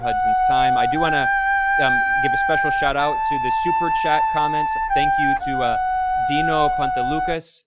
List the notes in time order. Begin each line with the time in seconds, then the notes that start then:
0.00 F#5
0.93 G5
2.96 A5
4.89 G5
5.39 F#5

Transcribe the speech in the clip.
Hudson's time. I do want to um, give a special shout out to the super chat comments. Thank you to uh, Dino Pantalucas.